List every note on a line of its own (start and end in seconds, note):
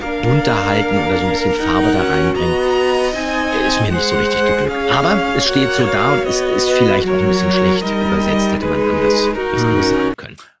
0.00 1.58 A#3
0.00 1.58 D4
0.00 2.34 A#4
0.00 1.56 F5
1.57 1.96 D#4
1.57 2.34 F#5
1.96 2.35 C#4
1.96 3.12 F#4
2.34 3.13 B3
2.34 3.91 D#5
2.34 3.12 A#5
3.12 3.88 C4
3.12 3.90 D#4
3.12 3.89 G#5
3.88 4.66 G#3
3.88 5.44 G#4
3.88 4.69 C5
3.88 4.67 F#5
4.68 5.46 C#4
4.68 6.64 C#5
4.68 5.46 F5
5.44 6.23 A#3
5.44 7.78 F#4
5.44 5.86 F#5
5.86 6.24 F5
6.23 7.01 B3
6.23 7.02 D#5
6.64 7.03 B4
7.03 7.81 F#3
7.03 8.60 A#4
7.03 7.81 C#5
7.81 8.60 G3
7.81 9.75 D#4
7.81 8.59 D#5
8.60 9.35 G#3
8.60 9.37 G#4
8.60 9.33 B4
9.33 10.13 D#4
9.33 10.14 F#4
9.33 10.11 A#4
9.75 10.14 C#4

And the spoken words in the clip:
bunter halten oder so ein bisschen Farbe da reinbringen. Ist mir nicht so richtig geglückt. Aber es steht so da und es ist vielleicht auch ein bisschen schlecht übersetzt, hätte man anders das Hm. anders sagen können.